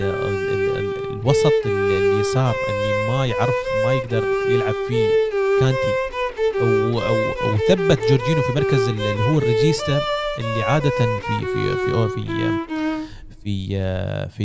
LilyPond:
\new Staff \with { instrumentName = "violin" } { \time 4/4 \tempo 4 = 147 g'2. a'4 | g'2 c''2 | b'4 c''4 g'2 | a'4 g'4 c''4 b'8 a'8 |
g'4 c''4 b'8 a'8 g'8 a'8 | b'4 g'4 c''8 b'8 a'4 | d''4. cis''4 b'4 ais'8 | fis'2 e'4 dis'4 | }